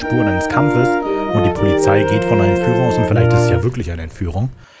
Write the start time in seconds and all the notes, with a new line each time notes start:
0.00 D#4 A#4 G5
0.50 D4 F4 F5
1.01 G3 D#4 D#5
1.28 F3 F4 A4
1.54 D#3 G4 A#4 D5
1.82 C5
2.07 F3 F4
2.60 A4
2.86 D#4
3.10 A#2 D4 F4 A#4